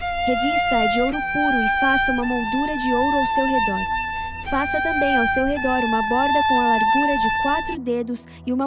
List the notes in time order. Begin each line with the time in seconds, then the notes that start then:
0.00 F5
1.12 G5
2.22 A5
4.45 G5
5.55 A5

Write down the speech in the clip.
Revista-a de ouro puro e faça uma moldura de ouro ao seu redor. Faça também ao seu redor uma borda com a largura de quatro dedos e uma